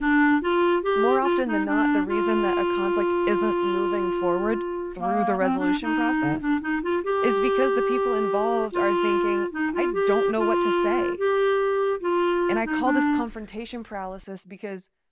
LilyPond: \new Staff \with { instrumentName = "clarinet" } { \time 4/4 \tempo 4 = 145 d'4 f'4 g'4 f'8 dis'8 | d'4 f'2.~ | f'1 | ais4 c'8 d'8 dis'4. d'8 |
dis'8 f'8 g'2.~ | g'4 f'2 dis'8 f'8 | g'4 f'2 g'4~ | g'4 f'4. dis'8 d'4 | }